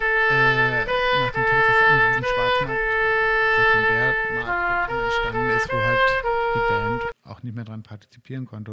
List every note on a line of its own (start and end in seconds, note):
0.00 0.86 A4
0.86 1.31 B4
1.34 2.22 A4
2.22 2.66 B4
2.67 4.45 A4
4.46 4.88 F4
4.88 5.32 A#4
5.32 5.66 A4
5.68 6.23 C5
6.23 7.12 A#4